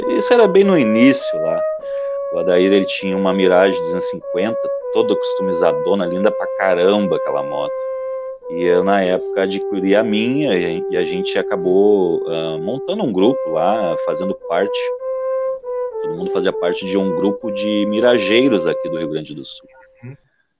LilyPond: \new Staff \with { instrumentName = "horn" } { \time 4/4 \tempo 4 = 100 b'4 cis''4 dis''4 cis''4~ | cis''4 b'2 cis''4 | b'2 c''2~ | c''2 b'4 g'4~ |
g'1~ | g'2 c''2 | b'4 c''4 b'8 a'8 g'8 a'8 | b'4 c''2. | }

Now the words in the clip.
Isso era bem no início lá. O Adair ele tinha uma Mirage 250, toda customizadona, linda pra caramba aquela moto. E eu, na época, adquiri a minha e a gente acabou uh, montando um grupo lá, fazendo parte. Todo mundo fazia parte de um grupo de mirageiros aqui do Rio Grande do Sul. Uhum.